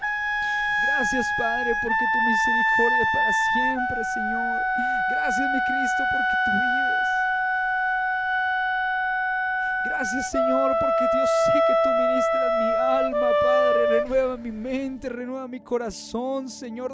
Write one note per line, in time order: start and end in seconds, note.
0.00 1.87 G#5
1.87 3.75 A5
3.75 10.31 F#5
10.32 13.11 E5
13.11 14.05 D5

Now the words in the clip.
Gracias, Padre, porque tu misericordia es para siempre, Señor. Gracias, mi Cristo, porque tú vives. Gracias Señor porque Dios sé que tú ministras mi alma, Padre. Renueva mi mente, renueva mi corazón, Señor.